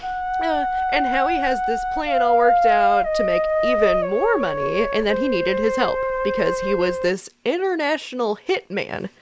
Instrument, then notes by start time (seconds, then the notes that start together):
flute
0.00 F#5
2.04 F5
3.04 D#5
4.02 C#5
5.07 C5